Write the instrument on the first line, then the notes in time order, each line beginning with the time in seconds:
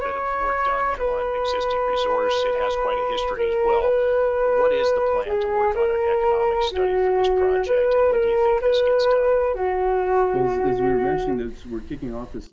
flute
0.00 C#5
0.98 B4
3.37 A#4
3.81 B4
5.26 G#4
5.74 A#4
6.71 F#4
7.66 B4
8.12 A#4
8.61 B4
9.54 F#4